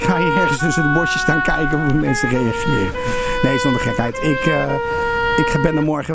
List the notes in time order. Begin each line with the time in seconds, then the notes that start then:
0.00 A#4
0.57 F#4
2.05 G#4
2.33 A#4
2.93 B4
4.13 C5
4.67 A#4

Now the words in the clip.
ga hier ergens tussen de bosjes staan kijken hoe de mensen reageren. Nee, zonder gekheid. Ik... eh, ik ben er morgen